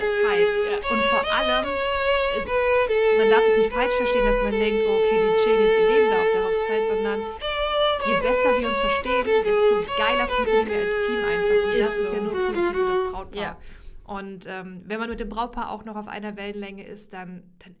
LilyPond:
\new Staff \with { instrumentName = "violin" } { \time 4/4 \tempo 4 = 146 gis'2 cis''4 dis''4 | cis''2 b'4 a'4~ | a'4 b'2 a'4~ | a'1~ |
a'2 d''4. cis''8 | b'4 cis''4 b'8 a'8 gis'4 | cis''4 b'8 a'8 gis'2~ | gis'2 fis'8 f'8 fis'4 | }